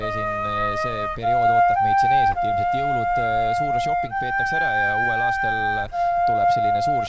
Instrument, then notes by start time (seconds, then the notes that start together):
flute
0.00 D#5
1.21 F5
1.75 G5
2.34 F5
4.09 G5
5.91 F5